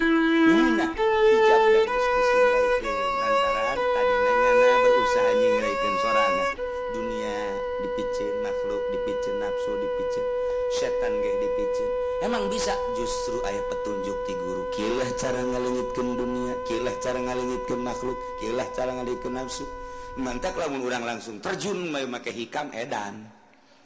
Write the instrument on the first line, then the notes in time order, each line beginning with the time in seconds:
violin
0.00 E4
0.97 A4
1.87 B4
2.83 C#5
3.76 B4
5.61 C#5
6.57 B4